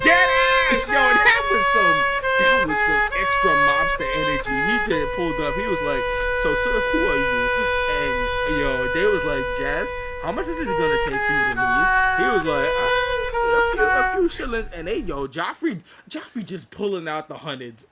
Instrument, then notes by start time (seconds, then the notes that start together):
oboe
0.00 C5
0.87 G#4
1.33 C#5
2.22 C5
2.67 G#4
3.11 C#5
3.99 C5
4.45 G#4
4.90 B4
10.65 A#4
11.11 G#4
11.55 F#4
12.45 B4
13.32 A#4
13.76 F#4